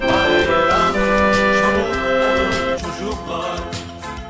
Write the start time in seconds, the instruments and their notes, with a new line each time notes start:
0.00 bassoon C3, viola E4, clarinet C5, oboe G5
0.22 bassoon D3, viola F4
0.45 bassoon E3, viola G4, oboe E5
0.71 bassoon F3
0.92 bassoon G3, clarinet B4, oboe D5
1.84 bassoon C4, clarinet C5, oboe E5